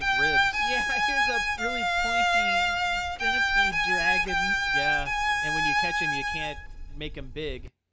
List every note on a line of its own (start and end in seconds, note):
0.00 0.53 G5
0.53 1.57 G#5
1.57 3.18 F5
3.19 3.72 G5
3.72 4.25 G#5
4.27 5.05 G5
5.05 6.66 G#5